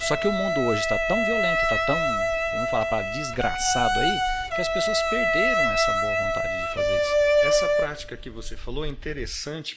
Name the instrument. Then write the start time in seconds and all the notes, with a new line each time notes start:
violin
0.00 E5
3.37 F#5
4.50 E5
6.76 D5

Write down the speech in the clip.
Só que o mundo hoje está tão violento, está tão vamos falar para desgraçado aí, que as pessoas perderam essa boa vontade de fazer isso. Essa prática que você falou é interessante